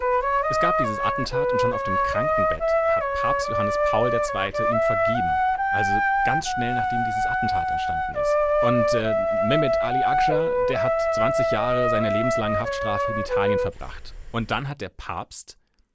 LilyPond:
\new Staff \with { instrumentName = "flute" } { \time 4/4 \tempo 4 = 140 b'8 cis''8 dis''4 cis''4 b'4 | cis''4 dis''4 e''4 cis''4 | d''2 cis''8 d''8 e''4 | fis''4 g''2 fis''4~ |
fis''2. d''4~ | d''4 e''2 fis''4 | b'4 e''2 dis''4 | e''4 dis''8 cis''4. b'4 | }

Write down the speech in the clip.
es gab dieses Attentat und schon auf dem Krankenbett hat Papst Johannes Paul II. ihm vergeben. Also ganz schnell nachdem dieses Attentat entstanden ist. Und äh, Mehmet Ali Akşar, der hat 20 Jahre seiner lebenslangen Haftstrafe in Italien verbracht. Und dann hat der Papst,